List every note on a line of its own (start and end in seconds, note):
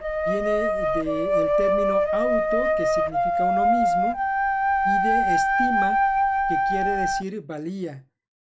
0.00 1.03 D#5
1.05 2.05 D5
2.05 3.08 D#5
3.10 4.13 F5
4.13 7.23 G5